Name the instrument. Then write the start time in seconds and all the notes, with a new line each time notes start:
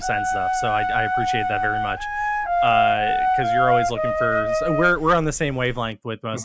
flute
0.00 F#5
1.97 G#5
2.45 F5
2.94 F#5
3.42 F5
3.93 D#5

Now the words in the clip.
send stuff. So I I appreciate that very much. Uh cuz you're always looking for so we're we're on the same wavelength with most